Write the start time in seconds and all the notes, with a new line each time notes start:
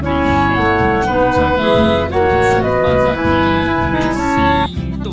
0.00 C#4 E4 C#5 G#5
0.54 A3 F#5
1.06 B3 D#4 B4
1.57 E3 G#4 E5
2.09 A#3 F#4 C#5 F#5
2.62 B3 B4 D#5
3.11 E3 E4 G#5
3.65 E4
3.91 D#4
4.15 C#4 C#5 A5